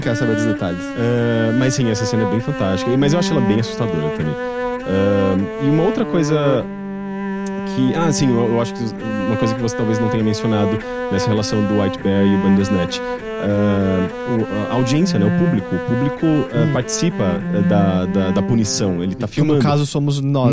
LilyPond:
\new Staff \with { instrumentName = "cello" } { \time 4/4 \tempo 4 = 100 d'4 cis'4 d'4 b4 | c'4 g4 a4 b4 | c'4 a4 d4 g4~ | g2. c'4 |
b4 a4 b4 c'4 | g4 c'8 b8 a8 gis8 a8 b8 | c'4 f4 b4 c'8 e'8 | a8 g8 f4 g4 c4 | }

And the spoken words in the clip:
quer saber dos detalhes. É, mas sim, essa cena é bem fantástica. E- Mas eu acho ela bem assustadora também. É, e uma outra coisa que. Ah, sim, eu, eu acho que uma coisa que você talvez não tenha mencionado nessa relação do White Bear e o Bandersnatch. Uh, a audiência, né? O público. O público uh, hum. participa da, da, da, punição. Ele tá e filmando. No caso, somos nós.